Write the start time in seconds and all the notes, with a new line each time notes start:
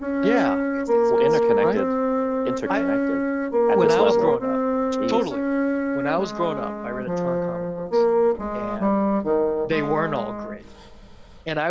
0.00 C#4
0.86 A#3
1.74 C4
2.63 C#4
3.51 A#3
4.38 C4
5.29 C#4
6.17 G#3
7.05 F3
7.90 A#3
8.38 G#3
8.79 G3
9.23 D#3
9.70 G#3